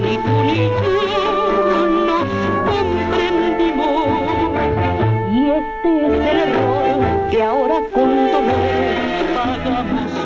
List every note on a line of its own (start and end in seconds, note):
0.00 0.55 A4
0.56 0.81 B4
0.81 1.08 C#5
1.11 2.18 D5
2.18 2.73 C#5
2.74 6.28 A4
6.29 7.34 G4
7.34 7.89 A4
7.91 9.00 G4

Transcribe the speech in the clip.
ni tú ni yo nos comprendimos. Y este es el error que ahora con dolor pagamos